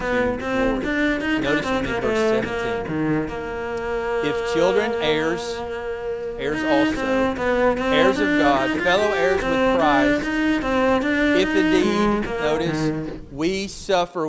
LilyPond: \new Staff \with { instrumentName = "cello" } { \time 4/4 \tempo 4 = 147 b4 c'4 d'4 dis'8 d'8 | c'8 ais8 a4 ais4 dis4 | ais1~ | ais1 |
dis'4 c'4 b4 c'4 | d'4 dis'8 f'8 g'4 c'4 | d'4 dis'4 c'4 d'4 | dis'4 gis4 ais4 dis4 | }